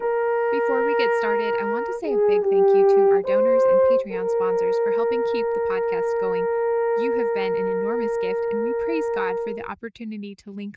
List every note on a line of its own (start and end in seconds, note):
0.00 2.02 A#4
2.03 2.42 G#4
2.42 3.23 G4
3.24 4.05 C5
4.09 9.72 A#4